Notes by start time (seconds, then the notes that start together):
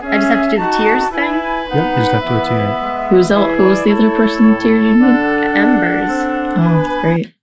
0.00 C#4 G#4 E5
0.56 D#4 F#4 A5
1.10 E4 B4 G#5
1.66 B3 D#4 F#5
2.20 E3 B3 E5
2.81 G#3
3.31 E3 E4 G#4
3.62 D5
3.85 A3 A4 C#5
4.42 A2
4.97 D3 D4 F#5
5.50 D4
6.07 C4
6.61 B3 B4 G#5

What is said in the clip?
I just have to do the tears thing. Yep. You just have to attune it. Who's el- who's the other person tier you need? Embers. Oh, great.